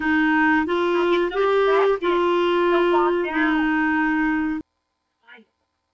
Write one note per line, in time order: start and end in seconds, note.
0.00 0.66 D#4
0.66 1.32 F4
1.32 1.98 G4
2.01 3.29 F4
3.29 4.61 D#4